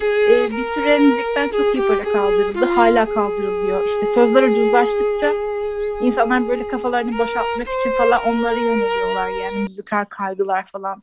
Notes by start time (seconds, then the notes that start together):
0.00 G#4
0.51 A#4
1.51 G#4
1.77 G4
2.04 G#4
2.54 F4
3.04 G#4
7.11 A#4
7.66 C5
8.16 A#4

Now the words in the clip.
e, bir süre müzikten çok iyi para kaldırıldı. Hala kaldırılıyor. İşte sözler ucuzlaştıkça insanlar böyle kafalarını boşaltmak için falan onlara yöneliyorlar. Yani müzikal kaygılar falan